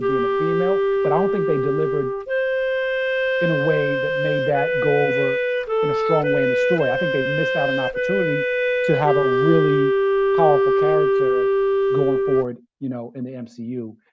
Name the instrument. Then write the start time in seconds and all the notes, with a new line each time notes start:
clarinet
0.00 G4
2.26 C5
4.52 B4
5.67 A4
6.23 B4
6.79 C5
7.93 B4
9.05 G4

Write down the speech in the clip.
being a female, but I don't think they delivered in a way that made that go over in a strong way in the story. I think they missed out an opportunity to have a really powerful character going forward, you know, in the MCU.